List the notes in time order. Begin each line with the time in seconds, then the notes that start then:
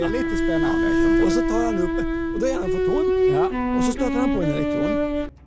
0.00 E4
2.63 F#4
3.50 B3
3.97 C#4
4.40 D4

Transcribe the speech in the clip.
Det är lite spännande. Och så tar han upp, och då är han en foton. Ja. Och så stöter han på en elektron.